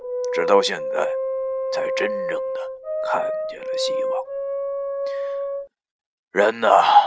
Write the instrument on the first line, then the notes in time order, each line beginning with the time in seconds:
horn
0.00 B4
0.75 C5
2.83 D#5
3.57 C5
4.24 C#5